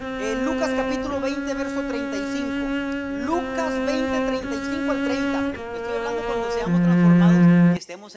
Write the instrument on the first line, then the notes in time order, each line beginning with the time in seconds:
cello
0.00 C4
1.12 C#4
3.31 C4
4.43 C#4
5.55 A#3
6.65 F3